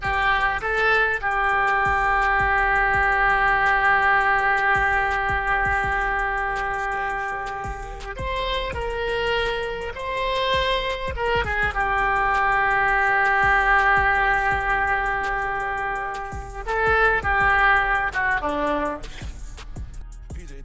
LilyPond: \new Staff \with { instrumentName = "oboe" } { \time 4/4 \tempo 4 = 101 g'4 a'4 g'2~ | g'1~ | g'1~ | g'4.~ g'16 c''4 ais'4~ ais'16~ |
ais'8. c''2 ais'8 gis'8 g'16~ | g'1~ | g'1 | a'4 g'4. fis'8 d'4 | }